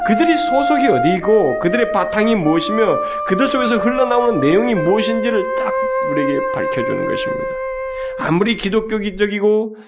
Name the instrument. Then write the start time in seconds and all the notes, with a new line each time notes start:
flute
0.00 F5
1.20 D#5
2.41 D5
4.74 C5